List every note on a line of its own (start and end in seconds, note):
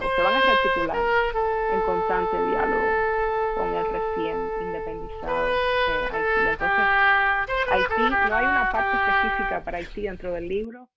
0.00 0.88 C5
0.93 1.33 A#4
1.33 5.26 A4
5.26 6.12 B4
6.12 6.56 A4
6.60 7.47 G4
7.47 7.66 C5
7.66 7.88 B4
7.89 8.10 A4
8.10 8.30 G4
8.30 8.74 F#4
8.75 9.63 G4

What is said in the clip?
o se van a rearticular en constante diálogo con el recién independizado eh, Haití. Entonces, Haití, no hay una parte específica para Haití dentro del libro,